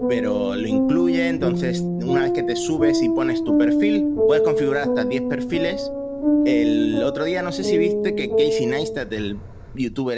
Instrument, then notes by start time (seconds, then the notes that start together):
tuba
0.00 B3
0.69 C4
1.41 F3
2.07 F4
2.78 E4
3.46 D4
4.16 A3
4.83 B3
5.53 C#4
6.21 D4
6.92 C#4
7.62 G#3
8.29 A3